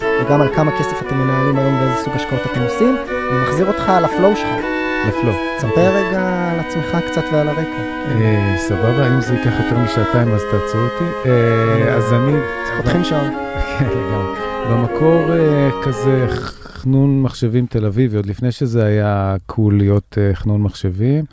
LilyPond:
<<
  \new Staff \with { instrumentName = "oboe" } { \time 4/4 \tempo 4 = 117 a'8 b'8 cis''4 d''4 e''4 | fis''2 d''4 e''4 | fis''8 g''8 a''4 gis''4 a''4 | fis''1 |
gis''4 fis''4~ fis''16 gis''16 fis''8 e''4 | dis''2 e''4 dis''4 | cis''4 dis''4 f''4 dis''4~ | dis''4 cis''4 dis''2 | }
  \new Staff \with { instrumentName = "flute" } { \time 4/4 e'4 a'4 b'4 a'4~ | a'8 b'8 cis''4 b'4. a'8~ | a'4 b'2 cis''4 | b'1~ |
b'4 cis''4 gis'4. ais'8 | c''2 cis''4 c''4 | ais'4 gis'2 ais'4 | gis'8 fis'8 f'4 ais'4 gis'8 fis'8 | }
  \new Staff \with { instrumentName = "cello" } { \time 4/4 cis'4 fis'2 e'4 | d'4 cis'4 fis'4 e'4 | d'8 e'8 fis'4 e'2 | dis'1 |
e'2 dis'4 e'4 | gis'1 | f'4 dis'4 cis'2 | c'4 cis'2 c'4 | }
  \new Staff \with { instrumentName = "tuba" } { \time 4/4 a8 gis8 fis4 b4 cis'4 | d'4 ais4 b4 cis'4 | d'4 dis'4 e'4 a4 | b1 |
e'4 ais4 c'4 cis'4 | gis2 cis'4 gis4 | ais4 c'4 cis'4 g4 | gis4 ais8 gis8 fis4 gis4 | }
>>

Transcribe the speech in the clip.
וגם על כמה כסף אתם מנהלים היום ואיזה סוג השקעות אתם עושים. אני מחזיר אותך על הפלואו שלך. ל flow. ספר אוקיי. רגע על עצמך קצת ועל הרקע. כן. אה, סבבה, אם זה ייקח יותר משעתיים אז תעצרו אותי. אה, אז. אני... אז פותחים שעון. כן, לגמרי. במקור אה, כזה חנון מחשבים תל אביבי, עוד לפני שזה היה cool להיות חנון מחשבים.